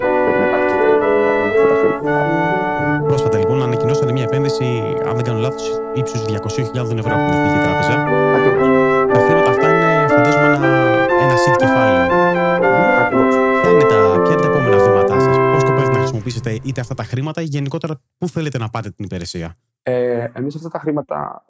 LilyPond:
<<
  \new Staff \with { instrumentName = "trumpet" } { \time 4/4 \tempo 4 = 119 b'2 e''2 | fis''2 e''2~ | e''1~ | e''2 fis''2 |
d''4 e''4 d''4 e''4 | f''4 g''4 a''4 g''4 | a''8 g''8 f''4 e''2 | d''2 c''2 | }
  \new Staff \with { instrumentName = "horn" } { \time 4/4 fis'2 b'4 a'4~ | a'1~ | a'1~ | a'1 |
g'2.~ g'8 e''8 | d''4 c''2.~ | c''2 g'4 a'4~ | a'4 g'2. | }
  \new Staff \with { instrumentName = "trombone" } { \time 4/4 d'2. cis'4 | d'2 cis'2~ | cis'1~ | cis'2 d'2~ |
d'4 c'4 d'4 a'4~ | a'4 g'4 f'4 e'4 | f'8 e'8 d'4 c'2~ | c'4 b4 e'2 | }
  \new Staff \with { instrumentName = "tuba" } { \time 4/4 b4. a8 gis4 a4 | d8 e8 fis8 d8 a2~ | a1~ | a2 d2 |
b4 c'4 b4 cis'4 | d'4 e'4 f'4 c'4 | f4 g8 b8 c'4 a4 | f4 g4 c2 | }
>>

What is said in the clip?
πρέπει να υπάρχει και εταιρεία για να μπουν αυτά τα χρήματα κάπου. Πρόσφατα λοιπόν ανακοινώσατε μια επένδυση, αν δεν κάνω λάθος, ύψους 200.000 ευρώ από την Εθνική Τράπεζα. Ακριβώς. Τα χρήματα αυτά είναι, φαντάζομαι, ένα, ένα seed κεφάλαιο. Mm-hmm, Ακριβώς. Ποια, είναι τα, ποια είναι τα επόμενα βήματά σας, Πώς σκοπεύετε να χρησιμοποιήσετε είτε αυτά τα χρήματα ή γενικότερα πού θέλετε να πάτε την υπηρεσία; Ε, Εμείς αυτά τα χρήματα,